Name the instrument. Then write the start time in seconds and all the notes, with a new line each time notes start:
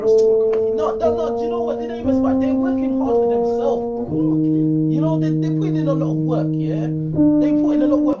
tuba
0.00 A3
1.01 A#3
2.03 C4
3.05 A#3
4.08 D#3
7.15 D4